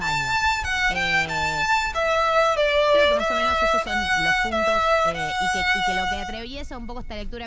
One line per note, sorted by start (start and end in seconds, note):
0.00 0.64 A5
0.64 0.94 F#5
0.94 1.27 G5
1.28 1.93 A5
1.94 2.56 E5
2.56 3.19 D5
3.19 3.84 E5
3.86 4.51 F#5
4.51 5.13 E5
5.13 6.43 F#5